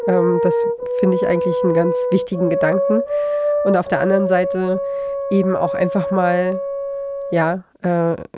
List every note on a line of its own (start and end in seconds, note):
0.00 0.76 A#4
0.78 2.30 B4
2.31 3.06 C#5
3.06 3.82 D5
3.83 7.61 C#5